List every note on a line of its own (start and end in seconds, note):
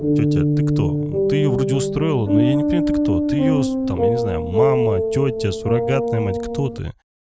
0.00 1.11 D3
1.11 2.24 G3
2.26 3.38 D4
3.38 3.94 C4
3.97 4.51 A#3
4.51 5.64 A3
5.65 6.78 A#3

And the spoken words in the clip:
тетя, ты кто? Ты ее вроде устроила, но я не понимаю, ты кто? Ты ее, там, я не знаю, мама, тетя, суррогатная мать, кто ты?